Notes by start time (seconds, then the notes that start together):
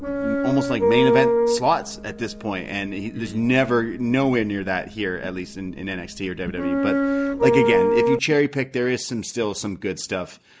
0.00 C#4
0.79 A#3
1.58 G#3
6.55 C#4
7.39 A#3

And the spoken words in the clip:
almost like main event slots at this point, and he, there's never nowhere near that here, at least in, in NXT or WWE. But like again, if you cherry pick, there is some still some good stuff